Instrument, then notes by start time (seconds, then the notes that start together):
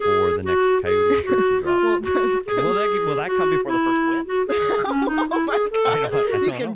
clarinet
0.00 G#4
0.43 F#4
0.82 G#4
1.23 F#4
1.63 F4
2.01 F#4
2.45 G#4
3.24 F#4
3.65 E4
4.25 F#4
4.46 G#4
4.86 C#4
5.06 D#4
5.28 E4
5.48 G#4
5.70 A4
6.09 G#4
6.29 F#4